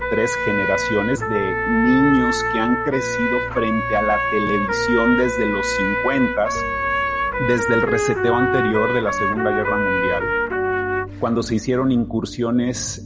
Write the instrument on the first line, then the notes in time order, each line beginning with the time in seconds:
trumpet
0.00 B4
1.20 A4
2.91 B4
3.54 C#5
4.68 A#4
5.23 B4
6.44 C#5
7.32 B4
7.57 A#4
7.86 G#4
8.16 F#4
8.72 B4
9.06 C#5
9.36 F#4
9.64 B4
10.20 A#4
10.50 F#4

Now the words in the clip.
tres generaciones de niños que han crecido frente a la televisión desde los 50, desde el reseteo anterior de la Segunda Guerra Mundial, cuando se hicieron incursiones